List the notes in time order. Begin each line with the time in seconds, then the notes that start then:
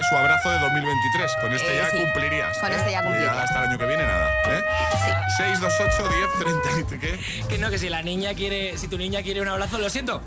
0.00 F5
0.41 F#5
0.83 A#5
1.21 D#5
2.95 E5
3.36 F#5
3.79 D#5
4.99 E5
5.20 F#5
5.62 D#5
6.02 C#5
6.43 B4